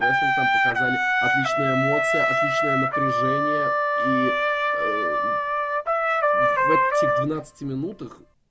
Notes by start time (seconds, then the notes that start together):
0.00 G5
0.75 F#5
1.44 E5
2.92 D5
5.86 E5
6.22 D5
6.56 C5
6.91 D5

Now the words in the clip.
рестлинг, нам показали отличные эмоции, отличное напряжение. И э, в этих 12 минутах